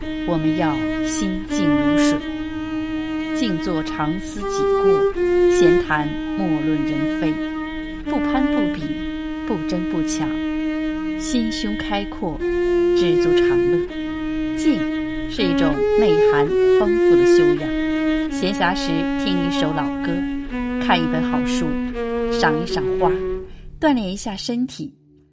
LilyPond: \new Staff \with { instrumentName = "viola" } { \time 4/4 \tempo 4 = 82 dis'2 d'4 dis'4~ | dis'2 g'4 f'4 | dis'2. d'4 | dis'1~ |
dis'4 f'2 dis'4~ | dis'4 cis'8 gis'4 fis'8 f'4 | dis'4 cis'2. | b2 ais4 fis4 | }